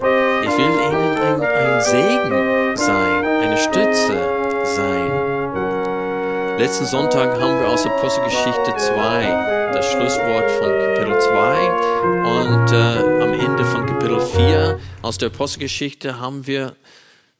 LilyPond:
<<
  \new Staff \with { instrumentName = "trumpet" } { \time 4/4 \tempo 4 = 130 dis''4 f''4 g''4 f''4 | g''4 dis''4 f''4 g''4 | dis''4 f''2. | fis''1 |
gis''4 ais''2 gis''4 | fis''4 f''2 dis''4 | f''4 cis''4 c''4 ais'4 | b'4 ais'4 gis'4 fis'4 | }
  \new Staff \with { instrumentName = "horn" } { \time 4/4 c''4 ais'4. c''8 d''4~ | d''4 c''4 ais'2 | gis'1 | ais'2. b'4~ |
b'4 cis''4 dis''8 cis''8 c''8 cis''8 | dis''4 cis''2. | c''4. ais'4 a'8 f'4 | fis'2 f'4 cis'4 | }
  \new Staff \with { instrumentName = "trombone" } { \time 4/4 g'4 f'4 g'8 a'8 ais'8 gis'8 | g'2 f'4 dis'4~ | dis'4 cis'2.~ | cis'2. dis'4 |
e'2 fis'4. e'8 | dis'8 gis'4. ais'2 | f'2~ f'8. dis'16 cis'4 | b4 cis'4. b8 ais4 | }
  \new Staff \with { instrumentName = "tuba" } { \time 4/4 c'4 d'4 dis'4 ais4 | b4 c'4 d'4 dis'4 | c'4 cis'2 cis4 | fis2. b4 |
e'8 dis'8 cis'4 b8 ais8 gis8 ais8 | c'8 gis8 cis'8 c'8 ais8 gis8 g4 | a4 ais4 f4 ais,4 | dis4 cis8 b,8 cis4 fis,4 | }
>>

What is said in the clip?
Ich will ihnen ein, ein Segen sein, eine Stütze sein. Letzten Sonntag haben wir aus Apostelgeschichte 2 das Schlusswort von Kapitel 2 und äh, am Ende von Kapitel 4 aus der Apostelgeschichte haben wir